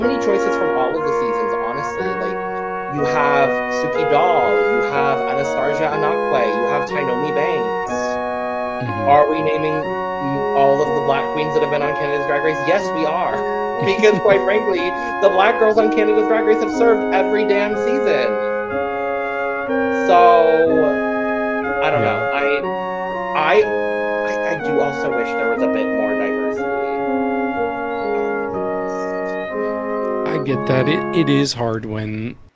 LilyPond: <<
  \new Staff \with { instrumentName = "trumpet" } { \time 4/4 \tempo 4 = 61 ais'4 cis''2 dis''4 | f''4 fis''4 gis''4 ais''4 | gis''2 ais''2 | gis''4 ais''2 gis''4 |
fis''2. f''4 | g''4 gis''4 f''4 ais''4 | gis''4 fis''8 f''8 dis''4 f''4~ | f''4 dis''2 cis''4 | }
  \new Staff \with { instrumentName = "horn" } { \time 4/4 f'4 ais'2 b'4~ | b'4 cis''4 b'4 ais'4 | dis''4 cis''2.~ | cis''2.~ cis''8 b'8 |
ais'4 gis'4 c''4 cis''4~ | cis''4 dis''4 cis''2 | c''4 ais'4. gis'4. | ais'2 gis'8 fis'8 f'4 | }
  \new Staff \with { instrumentName = "trombone" } { \time 4/4 cis'4 f'4 fis'2 | gis'4 fis'8 dis'8 f'4 fis'4~ | fis'4 f'4 fis'2 | f'4 fis'2 f'4 |
fis'4 dis'4 gis'2 | ais'4 gis'2 fis'8 f'8 | dis'4 cis'4 dis'4 cis'4~ | cis'2 c'4 gis4 | }
  \new Staff \with { instrumentName = "tuba" } { \time 4/4 ais2 fis4 b4 | ais8 gis8 ais4 gis4 fis4 | b4 cis'4 fis8 gis8 ais4 | cis'4 fis8 gis8 ais8 b8 cis'4 |
dis'4 c'4 gis4 cis'4 | c'8 ais8 c'4 cis'4 fis4 | gis4 ais4 c'4 cis'8 c'8 | ais8 gis8 fis4 gis4 cis4 | }
>>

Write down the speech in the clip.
many choices from all of the seasons, honestly. Like you have Suki Doll, you have Anastarzia Anaquway, you have Tynomi Banks. mhm. Are we naming all of the black queens that have been on Canada's Drag Race? Yes, we are. because quite frankly, the black girls on Canada's Drag Race have served every damn season. So I don't know. I I I I do also wish there was a bit more diversity on the cast. I get that. It, it is hard when